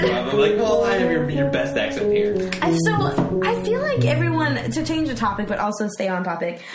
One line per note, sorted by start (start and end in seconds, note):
0.00 0.31 F#3
0.31 0.64 G#3
0.67 0.97 A#3
0.97 1.30 B3
1.34 1.98 C#4
1.98 2.31 G#3
2.31 2.62 F#3
2.62 2.95 E3
2.96 3.29 C#3
3.30 3.95 F#3
3.95 4.61 B2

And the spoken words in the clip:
from. I'm like, well, I have your your best accent here. I so I feel like everyone to change the topic, but also stay on topic.